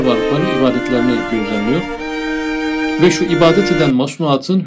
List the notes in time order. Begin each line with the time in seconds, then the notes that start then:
0.00 C4 D#4 A4 D#5
0.34 G4
0.67 D4 F4 F5
1.34 A#3 A#4
1.97 D#4 G5
3.26 D4 F4 F5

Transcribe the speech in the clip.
varlıkların ibadetlerini gözlemliyor. Ve şu ibadet eden masnuatın